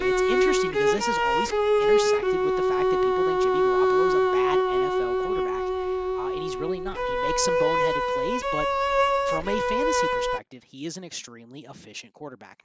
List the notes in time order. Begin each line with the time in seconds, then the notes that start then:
0.00 F#4
0.73 G#4
0.99 A#4
1.50 G#4
2.22 F#4
6.95 B4
8.41 C#5
9.45 B4